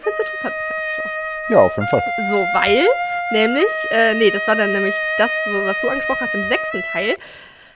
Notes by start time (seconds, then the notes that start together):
0.02 D#5
1.80 F5
3.58 D#5
6.71 E5